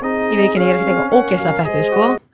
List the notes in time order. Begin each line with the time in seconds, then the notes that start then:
0.00 C4 D#4 G#4 D#5
0.55 C#4 F5
0.84 C4
1.09 A#3 C#5 F#5
1.37 F#3 A#4 F5
1.64 G#3 G#4 C5 D#5
1.91 F#4